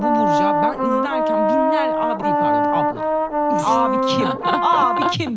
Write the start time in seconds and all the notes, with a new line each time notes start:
0.00 D4
0.76 C4
1.09 D#4
2.21 D4
2.95 D#4
3.30 D4
3.66 C4
4.42 F4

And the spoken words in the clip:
bu burca ben izlerken binler abi değil pardon abla. Abi kim? Abi kim?